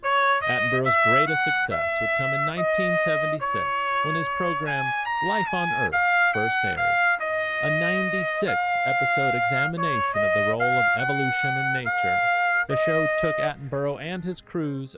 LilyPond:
\new Staff \with { instrumentName = "trumpet" } { \time 4/4 \tempo 4 = 142 cis''4 dis''4 e''4 fis''4 | e''2 dis''2 | cis''2. gis''4 | ais''4 gis''4 f''4 fis''4 |
f''4 dis''2. | f''2. cis''4 | dis''4 f''4 fis''2 | f''2 dis''2 | }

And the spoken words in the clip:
Attenborough's greatest success would come in 1976 when his program Life on Earth first aired. A 96 episode examination of the role of evolution in nature. The show took Attenborough and his crews